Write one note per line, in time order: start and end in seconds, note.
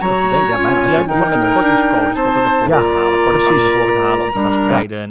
0.00 0.52 F#3
0.00 0.54 F#4
0.00 1.08 C#5
0.00 0.52 A#5
0.52 1.06 C#4
0.52 1.08 F4
0.52 1.06 G#5
1.06 1.59 D#4
1.06 2.70 D#4
1.06 2.15 A#4
1.06 2.14 G5
1.59 2.13 D4
2.14 2.69 C4
2.14 2.69 C5
2.14 2.68 A5
2.69 4.31 A#3
2.69 4.32 F4
2.69 4.32 D5
2.69 4.83 A#5
4.32 4.83 G3
4.32 4.83 D4
4.32 4.83 A#4